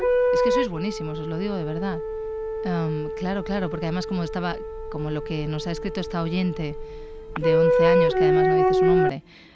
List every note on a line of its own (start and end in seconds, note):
0.00 0.66 B4
0.66 7.40 A4
7.41 8.09 B4
8.09 9.09 F#4